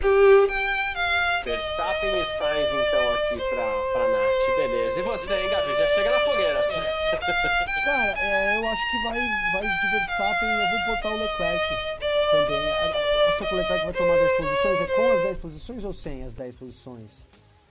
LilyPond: \new Staff \with { instrumentName = "violin" } { \time 4/4 \tempo 4 = 125 g'4 g''4 f''4 dis''4~ | dis''4 d''2 c''4~ | c''2. d''4~ | d''2 dis''4 f''4 |
g''4 gis''4 ais''4 gis''4 | g''4 f''2 dis''4~ | dis''4 d''4 dis''4 d''4 | dis''4 c''4 cis''4 c''4 | }